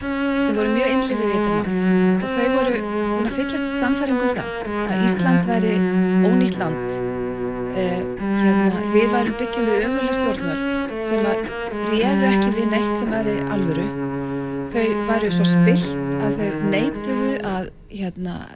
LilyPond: \new Staff \with { instrumentName = "cello" } { \time 4/4 \tempo 4 = 110 cis'4 c'4 gis4 fis4 | c'4 gis4 cis'4. b8 | ais8 gis8 fis8 f8 fis2 | b,2. g4 |
gis4 ais4 c'4 cis'4 | a4 ais8 gis8 g4 gis4 | cis2. gis4 | f4 cis4 dis4 gis4 | }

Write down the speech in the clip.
sem voru mjög innlifið í þetta mál. Og þau voru búin að fyllast sannfæringum það að Ísland væri ónýtt land, uh, hérna, við værum byggjum við ömurlega stjórnvöld sem að réðu ekki við neitt sem væri alvöru. Þau væru svo spilt að þau neituðu að hérna,